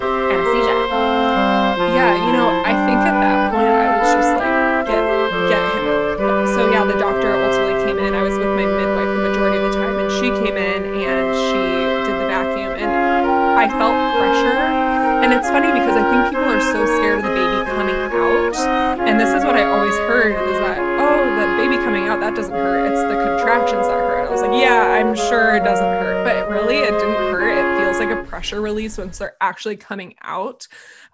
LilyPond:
<<
  \new Staff \with { instrumentName = "flute" } { \time 4/4 \tempo 4 = 68 e''4 f''4 a''4 g''4 | f''4 e''4 d''2 | e''4 d''2.~ | d''8 e''2 f''8 g''8 gis''8~ |
gis''8 g''4 f''8 g''8 gis''4.~ | gis''4 fis''8 f''4 dis''4 cis''8~ | cis''4. f''2 fis''8~ | fis''8 f''4 dis''4. cis''4 | }
  \new Staff \with { instrumentName = "oboe" } { \time 4/4 c''2.~ c''8 b'8 | a'4 g'8 c''4. b'4 | c''4 b'2.~ | b'8 c''2 gis'8 ais'8 c''8~ |
c''4 ais'8 gis'8 ais'8 c''8 cis''8 dis''8 | c''8 cis''8 dis''8 gis'8 cis''4 c''8 gis'8~ | gis'4. cis''2~ cis''8~ | cis''2~ cis''8 c''8 gis'4 | }
  \new Staff \with { instrumentName = "clarinet" } { \time 4/4 g'4 c'4 f'8 e'8 d'4 | c'8 d'8 e'8 f'16 g'16 a'4 g'4~ | g'1~ | g'2~ g'8 f'4 dis'8 |
cis'8 dis'4 f'4 dis'4 gis'8 | fis'8 f'8 dis'8 f'16 fis'16 gis'4 fis'8 f'8~ | f'4. gis'2 fis'8~ | fis'8 gis'8 ais'4 gis'8. fis'16 f'4 | }
  \new Staff \with { instrumentName = "bassoon" } { \time 4/4 c'8 ais8 a8 g8 f4 g4 | a8 b8 c'8 a8 f8 d8 g4 | c4 g2.~ | g8 c'2 cis'4 c'8 |
ais8 c'4 cis'4 c'8 ais8 c'8 | gis8 ais8 c'8 cis'4 gis4 cis8~ | cis4. cis'4 b4 ais8~ | ais8 gis8 fis4 gis4 cis4 | }
>>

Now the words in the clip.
anesthesia? Yeah, you know, I think at that point I was just like, get get him out so yeah the doctor ultimately came in i was with my midwife the majority of the time and she came in and she did the vacuum and I felt pressure. And it's funny because I think people are so scared of the baby coming out. And this is mm-hmm. what I always heard is that, oh, the baby coming out, that doesn't hurt. It's the contractions that hurt. I was like, yeah, I'm sure it doesn't hurt. But really, it didn't hurt. It feels like a pressure release once they're actually coming out.